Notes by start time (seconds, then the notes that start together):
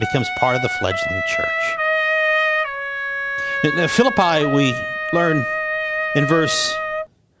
0.00 F#5
0.89 E5
1.77 D#5
2.64 C#5
4.41 D#5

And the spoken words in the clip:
becomes part of the fledgling church. Now, Philippi, we learn in verse